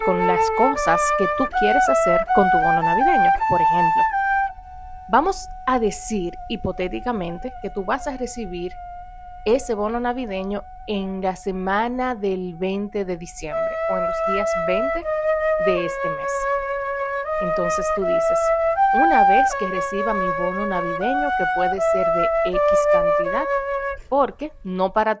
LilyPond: \new Staff \with { instrumentName = "flute" } { \time 4/4 \tempo 4 = 80 a'4 d''4 fis''8 e''8 fis''8 g''16 a''16 | g''8 a''4 g''8 fis''2~ | fis''1~ | fis''1~ |
fis''2 e''2 | dis''4 cis''2 dis''4 | e''4 g''4 cis''2 | fis''4 e''4 d''4 cis''4 | }